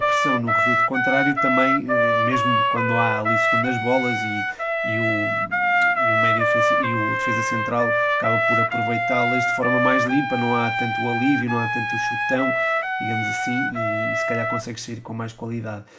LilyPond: \new Staff \with { instrumentName = "trumpet" } { \time 4/4 \tempo 4 = 131 d''4 e''4 fis''4 e''4 | d''4 cis''4 b'4 e''4 | fis''2 e''2 | f''4 e''4 d''4 c''4~ |
c''4 d''4 e''4 f''4~ | f''4 d''4 g''2~ | g''4 gis''2 e''4 | fis''2 e''2 | }